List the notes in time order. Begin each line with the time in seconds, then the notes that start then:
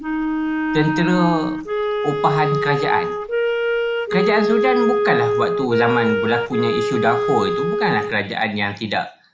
0.00 D#4
1.64 G#4
3.28 A#4
4.08 G#4
5.68 A#4
6.49 G#4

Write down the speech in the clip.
tentera upahan kerajaan. Kerajaan Sudan bukanlah waktu zaman berlakunya isu Darfur itu bukanlah kerajaan yang tidak